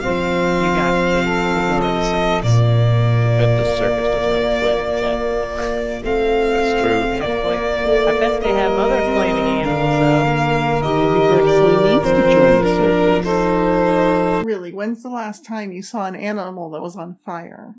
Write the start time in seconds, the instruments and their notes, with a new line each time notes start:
0.00 tuba F3, viola C4, saxophone C5, violin F5
1.24 saxophone A4
1.81 violin D#5
2.42 tuba A#2, viola A#3, saxophone F4, violin D5
3.61 tuba A#3
6.03 tuba A3, viola C4, violin F5
7.20 tuba A#3, viola A#3, violin D5
7.84 tuba A3
8.41 tuba G3, saxophone A#4, violin D#5
9.05 viola C4
9.62 tuba D3, viola D4, violin F5
10.25 viola A#3
10.81 tuba D#3, viola G4, violin D#5
11.46 violin D5
12.02 tuba F3, viola C4, violin C5
12.62 viola D4, violin A#4
13.23 viola D#4, saxophone A4, violin C5